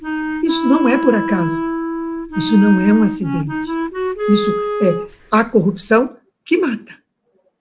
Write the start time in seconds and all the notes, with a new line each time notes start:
0.00 D#4
0.45 E4
2.28 D#4
3.19 C#4
3.46 D#4
3.65 E4
3.91 F#4
4.15 G#4